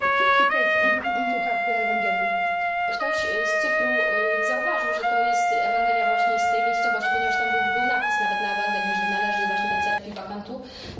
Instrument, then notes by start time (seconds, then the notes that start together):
trumpet
0.00 C#5
0.50 D#5
1.03 F5
2.99 D#5
5.02 F5
7.01 F#5
8.01 G#5